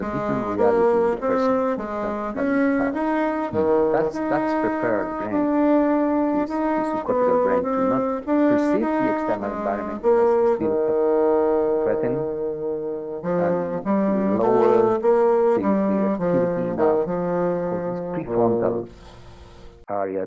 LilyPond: \new Staff \with { instrumentName = "bassoon" } { \time 4/4 \tempo 4 = 102 gis4 ais4 c'4 gis4 | cis'4 dis'4 dis4 dis'4~ | dis'4 d'2 dis'4 | b4 c'4 d'4 dis'4 |
gis4 ais4 dis2~ | dis2~ dis8 f4 g8~ | g8 a4 ais4 g4 f8~ | f8 dis8 f2 ais,4 | }